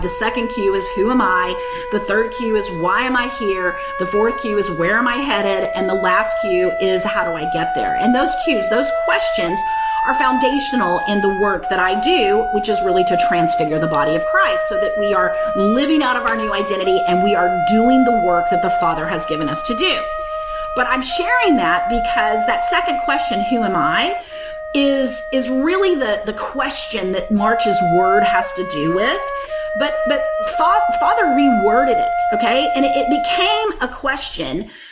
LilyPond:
\new Staff \with { instrumentName = "flute" } { \time 4/4 \tempo 4 = 57 b'2. cis''4~ | cis''4 e''2 fis''4 | e''4 a''4 gis''4 fis''4 | f''4 dis''2 cis''4 |
f''2 dis''2 | f''2. dis''4~ | dis''2 f''4 cis''4 | dis''4 f''2. | }